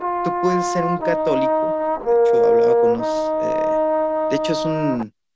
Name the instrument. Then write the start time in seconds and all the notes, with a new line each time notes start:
trombone
0.00 F4
1.00 D#4
2.03 A#3
2.98 D#4